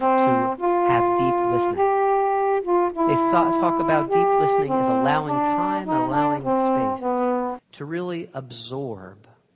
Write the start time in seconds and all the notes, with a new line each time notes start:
0.00 C4
0.58 F4
1.74 G4
2.62 F4
2.92 E4
4.07 G4
4.64 C4
5.24 D4
5.84 D#4
6.09 D4
6.41 C4
6.98 B3